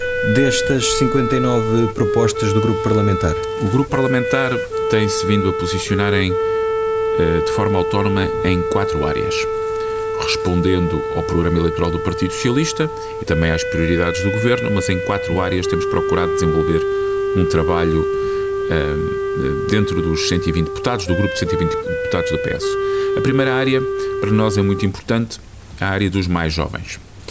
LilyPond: \new Staff \with { instrumentName = "clarinet" } { \time 4/4 \tempo 4 = 77 b'4 a'4. gis'8 a'4~ | a'4 b'4 a'4. gis'8 | a'1~ | a'1~ |
a'4 b'2. | g'1~ | g'2. c''8 a'8 | b'4 g'2. | }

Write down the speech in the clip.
destas 59 propostas do grupo parlamentar? O grupo parlamentar tem-se vindo a posicionar em, de forma autónoma em quatro áreas respondendo ao programa eleitoral do Partido Socialista e também às prioridades do governo, mas em quatro áreas temos procurado desenvolver um trabalho um, dentro dos 120 deputados, do grupo de 120 deputados do PS. A primeira área, para nós, é muito importante, a área dos mais jovens.